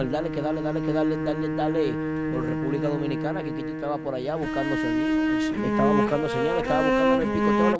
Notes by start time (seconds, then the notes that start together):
0.00 D#3
4.42 D#4
5.55 G#3
6.09 A#3
6.65 C4
7.22 G#3